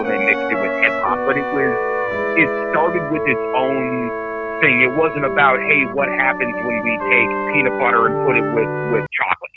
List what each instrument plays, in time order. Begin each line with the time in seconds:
0.00 tuba A#3, trombone C#4, horn C#5, trumpet F#5
0.53 trumpet E5
1.05 tuba B3, trombone F#4, horn B4, trumpet D5
1.56 tuba A3
2.09 tuba G#3, trombone E4
3.11 tuba A3, horn A4, trumpet C#5
5.20 tuba G3
5.97 tuba F#3, trombone D4, trumpet D5
7.00 tuba G3, trumpet C5
7.50 horn G4, trumpet B4
8.03 tuba D3, trumpet A4
8.55 horn F#4, trumpet B4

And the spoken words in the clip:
and they mixed it with hip hop, but it was. It started with its own thing. It wasn't about hey, what happens when we take peanut butter and put it with with chocolate.